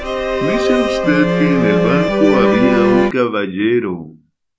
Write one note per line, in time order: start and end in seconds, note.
0.00 1.03 C4
0.00 1.06 G4
0.00 2.09 C5
0.00 1.04 D#5
1.03 2.06 F3
1.03 2.09 G#4
1.03 3.11 D5
2.07 3.11 G3
2.07 2.60 G4
2.07 3.11 B4
2.60 3.11 F4